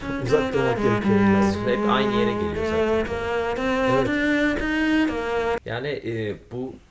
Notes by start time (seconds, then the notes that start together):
0.01 C#4
0.28 C4
0.53 A#3
0.76 G#3
1.03 G3
1.53 G#3
2.54 A3
3.05 A#3
3.57 C4
4.06 D4
4.59 D#4
5.08 A#3